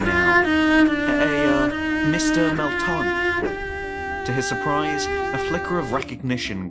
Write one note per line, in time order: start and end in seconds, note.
0.05 0.44 F4
0.44 0.86 D#4
0.86 1.70 D4
1.70 2.56 D#4
2.56 3.42 F4
3.46 6.01 G4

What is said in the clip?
now. A, uh, Mr. Melton. To his surprise, a flicker of recognition